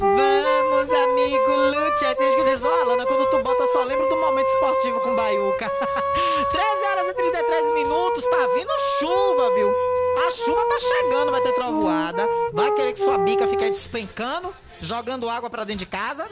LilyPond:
\new Staff \with { instrumentName = "saxophone" } { \time 4/4 \tempo 4 = 139 g'4 c''4 b'4 c''4 | d''4 c''4 b'4 c''4 | b'4 c''2.~ | c''4 cis''2.~ |
cis''8 b'8 ais'2 b'4 | cis''4 b'2. | ais'4 b'2 dis'4 | ais'4 gis'4 g'2 | }